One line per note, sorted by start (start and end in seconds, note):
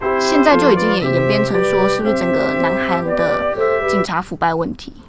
0.00 0.50 C4
0.00 0.49 E4
0.00 0.50 G4
0.00 0.75 C5
0.49 1.01 F3
0.49 0.99 F4
0.49 0.75 A4
0.75 1.00 B4
0.75 1.00 D5
1.00 1.50 C3
1.00 4.05 G4
1.00 1.51 C5
1.00 1.51 E5
1.50 2.01 G3
1.50 2.02 B4
1.50 2.03 D5
2.03 3.02 C4
2.03 3.05 C5
2.03 3.06 E5
3.02 3.53 B3
3.02 3.55 D5
3.02 3.58 D5
3.55 3.80 A3
3.55 3.81 C5
3.55 4.05 E5
3.80 4.05 G3
3.80 4.05 B4